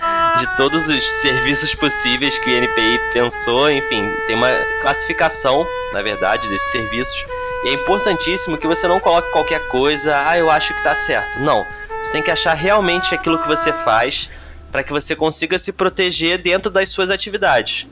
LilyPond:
\new Staff \with { instrumentName = "oboe" } { \time 4/4 \tempo 4 = 136 e'4 fis'8 gis'8 a'2 | gis'4 a'2~ a'8 gis'8 | a'1~ | a'8 b'4 cis''2~ cis''8~ |
cis''8 b'2. a'8~ | a'8 b'4.~ b'16 a'16 gis'4.~ | gis'2. a'4~ | a'8 gis'8 fis'4 e'2 | }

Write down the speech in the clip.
de todos os serviços possíveis que o INPI pensou. Enfim, tem uma classificação, na verdade, desses serviços. E é importantíssimo que você não coloque qualquer coisa, ah, eu acho que tá certo. Não. Você tem que achar realmente aquilo que você faz para que você consiga se proteger dentro das suas atividades.